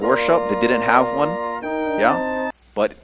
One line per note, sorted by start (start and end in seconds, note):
0.00 1.62 A#3
0.00 1.63 F4
0.00 1.60 D5
0.00 1.62 A#5
1.60 1.85 D#4
1.60 2.50 D#4
1.60 2.06 A#4
1.60 2.08 G5
1.85 2.08 D4
2.08 2.50 C4
2.08 2.50 C5
2.08 2.50 A5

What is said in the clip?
worship. They didn't have one. Yeah? But